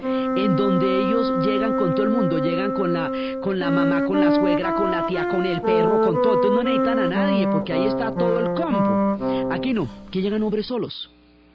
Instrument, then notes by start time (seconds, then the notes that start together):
bassoon
0.00 C4
3.59 C#4
4.10 D4
4.61 E4
5.12 F4
5.62 A3
6.11 B3
6.62 C4
7.13 G3
7.68 C3
8.14 F3
8.69 G3
9.17 C3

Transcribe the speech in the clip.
en donde ellos llegan con todo el mundo, llegan con la, con la mamá, con la suegra, con la tía, con el perro, con todo. Entonces no necesitan a nadie, porque ahí está todo el combo. Aquí no, aquí llegan hombres solos.